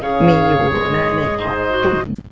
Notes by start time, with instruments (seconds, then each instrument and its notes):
0.00 bassoon C#3, clarinet G#4, oboe C#5, flute F5
0.71 bassoon G#3, flute D#5
1.38 bassoon G#2, oboe C5
1.69 clarinet F#4